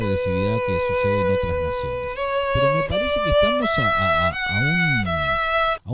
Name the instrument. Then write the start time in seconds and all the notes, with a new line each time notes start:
violin
0.00 B4
2.16 C#5
2.91 D5
3.61 E5
4.32 F#5
5.05 E5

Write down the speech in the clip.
agresividad que sucede en otras naciones. Pero me parece que estamos a, a un a